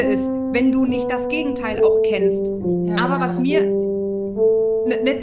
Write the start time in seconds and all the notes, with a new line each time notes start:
0.00 C4
0.88 B3
1.76 A3
2.17 G3
2.62 F3
3.48 G3
4.35 A3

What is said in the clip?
ist, wenn du nicht das Gegenteil auch kennst? Ja, aber was mir nicht